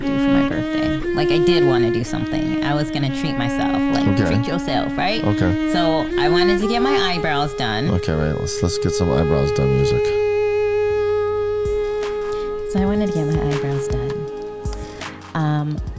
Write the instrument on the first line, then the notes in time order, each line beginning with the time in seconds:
viola
0.01 C#4
0.50 D#4
1.02 F4
2.04 D#4
3.06 C#4
5.09 D#4
6.10 F4
6.61 G4
7.12 G#4